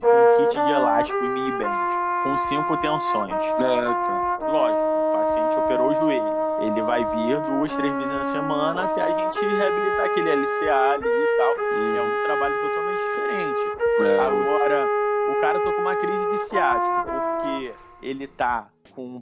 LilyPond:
\new Staff \with { instrumentName = "trombone" } { \time 4/4 \tempo 4 = 109 ais4 d'4 g'4 f'4~ | f'2 dis'4 f'4 | dis'1~ | dis'2 cis'2 |
dis'4 gis'2. | ais'4 gis'2.~ | gis'4 ais'4 gis'2~ | gis'2 f'4 e'4 | }